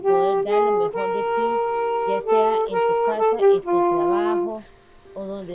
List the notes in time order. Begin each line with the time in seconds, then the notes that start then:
0.00 G4
0.45 G#4
0.93 A#4
2.23 A4
2.70 A#4
3.17 A4
3.37 G4
3.62 F4